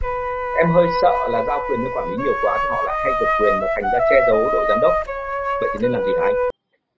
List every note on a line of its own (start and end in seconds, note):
0.02 2.17 B4
2.17 2.88 C#5
2.88 3.59 D#5
3.59 3.78 E5
3.81 3.98 F#5
3.98 4.31 E5
4.31 5.04 D#5
5.06 5.78 C#5
5.81 6.50 B4